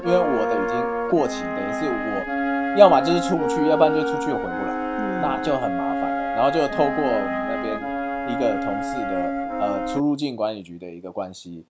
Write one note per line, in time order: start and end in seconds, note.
0.00 1.11 A#3
0.00 1.12 A#3
0.00 1.14 F4
0.00 1.12 C#5
1.12 2.23 G#3
1.12 2.25 C4
1.12 3.36 G#4
1.12 2.25 D#5
2.25 2.80 C#4
2.25 4.47 C#4
2.25 3.34 F5
2.80 3.36 C4
3.34 4.46 A#3
3.34 4.47 A#4
3.34 5.56 F#5
4.46 5.57 C4
4.46 5.58 D#4
4.46 10.00 G#4
5.59 6.69 C#4
5.59 6.67 F5
6.67 7.80 G#3
6.67 7.78 C4
6.67 7.78 D#5
7.78 8.91 C#3
7.78 9.45 C#4
7.78 10.00 F5
8.92 9.47 C#4
9.45 10.00 C4
9.45 10.00 D#4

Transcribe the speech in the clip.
因为我的已经过期，等于是我要么就是出不去，要不然就出去又回不来。嗯，那就很麻烦了。然后就透过我们那边一个同事的呃出入境管理局的一个关系。